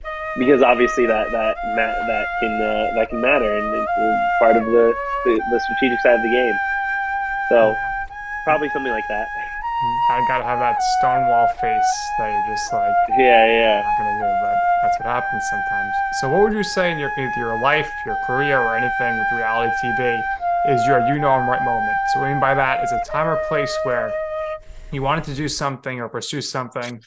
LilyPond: \new Staff \with { instrumentName = "flute" } { \time 4/4 \tempo 4 = 78 dis''2 f''2 | dis''4 f''4 cis''4 g''4~ | g''2~ g''8 gis''4.~ | gis''8 ais''4 gis''8 fis''8 f''8 fis''8 gis''8~ |
gis''8 f''8 g''8 gis''4 f''4 g''8~ | g''4. gis''2 g''8~ | g''2~ g''8 f''4 g''8~ | g''4. f''8 dis''2 | }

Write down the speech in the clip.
because obviously that that that can uh, that can matter, and it's part of the, the, the strategic side of the game. So yeah. probably something like that. Mm-hmm. I gotta have that stonewall face that you're just like, yeah, yeah, not gonna do. But that's what happens sometimes. So, what would you say in your either your life, your career, or anything with reality TV is your you know I'm right moment? So, what I mean by that is a time or place where you wanted to do something or pursue something.